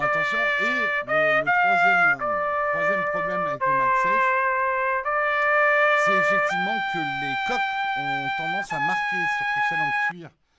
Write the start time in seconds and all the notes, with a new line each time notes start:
0.00 D5
1.06 D#5
1.46 F5
2.19 D5
3.59 C5
5.04 D5
6.48 G5
8.69 G#5